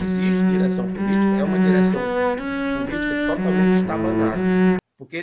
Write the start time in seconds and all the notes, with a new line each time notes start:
0.00 F#3
0.97 G3
1.46 F#3
1.93 B3
2.38 C#4
2.91 D4
3.37 F#3
3.85 A2
4.34 F#3